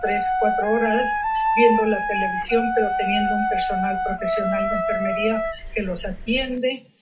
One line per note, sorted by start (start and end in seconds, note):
0.00 0.62 F#5
0.62 1.22 G#5
1.22 1.82 A5
1.82 2.44 G#5
2.48 4.18 F#5
4.18 5.57 E5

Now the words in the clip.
tres, cuatro horas viendo la televisión, pero teniendo un personal profesional de enfermería que los atiende